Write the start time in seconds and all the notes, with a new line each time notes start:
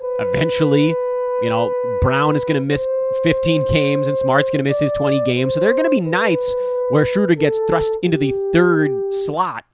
0.00 B4
2.68 C5
4.68 D5
5.35 C5
6.03 B4
7.35 A4
8.03 G4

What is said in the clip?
eventually. You know, Brown is going to miss 15 games and Smart's going to miss his 20 games. So there are going to be nights where Schroeder gets thrust into the third slot